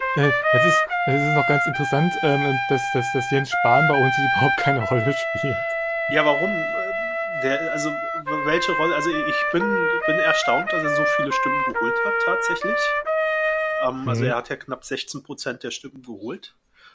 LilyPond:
\new Staff \with { instrumentName = "trumpet" } { \time 4/4 \tempo 4 = 138 c''8 d''8 dis''4 f''2 | g''1 | f''4 g''4. f''8 e''4~ | e''1~ |
e''2. c''4~ | c''4 d''4 ais'4 dis''4 | f''8 dis''8 d''4 c''4 ais'4~ | ais'4 d''4 dis''2 | }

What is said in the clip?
äh, das ist, das ist noch ganz interessant, ähm, dass, dass, dass Jens Spahn bei uns überhaupt keine Rolle spielt. Ja, warum? Der, also welche Rolle? Also ich bin, bin erstaunt, dass er so viele Stimmen geholt hat tatsächlich. Ähm, mhm. Also er hat ja knapp 16 Prozent der Stimmen geholt.